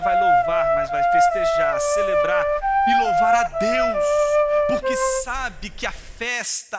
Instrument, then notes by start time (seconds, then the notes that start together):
flute
0.00 F5
0.42 E5
0.87 F5
1.30 E5
1.72 D5
2.60 G5
3.04 F5
3.52 E5
3.93 D5
4.82 C5